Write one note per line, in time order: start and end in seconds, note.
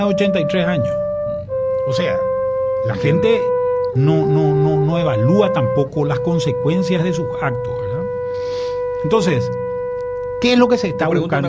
0.00 1.48 D5
1.48 2.94 C5
2.94 3.93 B4
3.93 4.89 G4
4.89 5.87 C5
5.92 11.33 B4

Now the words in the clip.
de 83 años. O sea, la Entiendo. gente no, no, no, no evalúa tampoco las consecuencias de sus actos, ¿verdad? Entonces, ¿qué es lo que se está Te buscando?